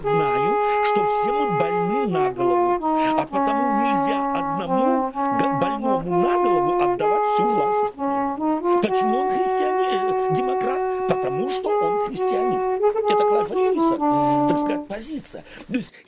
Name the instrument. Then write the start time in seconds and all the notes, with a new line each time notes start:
saxophone
0.03 G#4
2.08 F#4
2.33 F4
2.78 D#4
3.27 C#4
4.64 C4
5.10 C#4
5.79 C4
6.06 F4
6.97 G#4
7.93 C#4
8.37 D#4
8.60 F4
8.84 F#4
11.63 G#4
12.13 F#4
12.79 G#4
12.94 G#4 A4
13.50 F#4
13.73 E4
13.96 D4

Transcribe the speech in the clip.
знаю, что все мы больны на голову. А потому нельзя одному больному на голову отдавать всю власть. Именно. Почему он христианин, э, демократ? Потому что он христианин. Это Клайфа Льюиса, mm-hmm. так сказать, позиция. То есть,